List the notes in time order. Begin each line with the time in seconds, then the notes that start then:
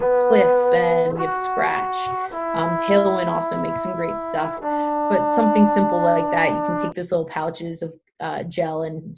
0.00 B3
1.17 F#4
2.31 E4
4.61 D4